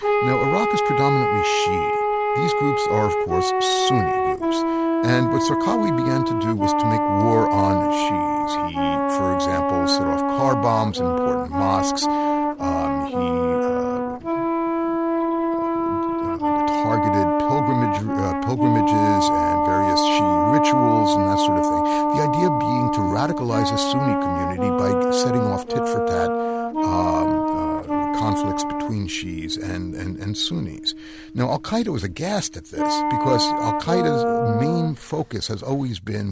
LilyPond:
\new Staff \with { instrumentName = "saxophone" } { \time 4/4 \tempo 4 = 55 gis'2. fis'4 | e'2 d'2 | cis'2 b8 cis'8 d'8 cis'8 | b4 e'2 d'4~ |
d'8 cis'8 d'2.~ | d'4. cis'4 b4 ais8~ | ais8 dis'4 d'4 dis'4.~ | dis'2 d'4 ais4 | }